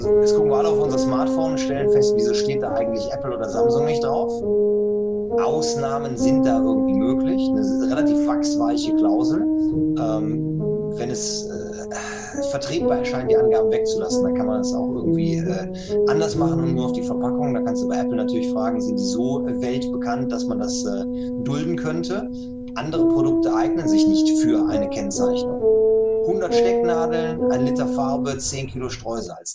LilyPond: \new Staff \with { instrumentName = "tuba" } { \time 4/4 \tempo 4 = 68 gis4 c'4 gis4 cis'4 | ais4 gis4 ais4 c'4~ | c'4 d'4 dis'4 dis4 | gis2 cis'8 b8 a4 |
b4 e8 fis8 gis8 e8 b4~ | b1~ | b2 e'4 dis'4 | cis'8 b8 a4 ais4 b4 | }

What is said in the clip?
jetzt gucken wir alle auf unser Smartphone und stellen fest, wieso steht da eigentlich Apple oder Samsung nicht drauf? Ausnahmen sind da irgendwie möglich. Eine relativ wachsweiche Klausel. Ähm, wenn es äh, vertretbar erscheint, die Angaben wegzulassen, dann kann man das auch irgendwie äh, anders machen und nur auf die Verpackung. Da kannst du bei Apple natürlich fragen, sind die so weltbekannt, dass man das äh, dulden könnte? Andere Produkte eignen sich nicht für eine Kennzeichnung. 100 Stecknadeln, ein Liter Farbe, 10 Kilo Streusalz.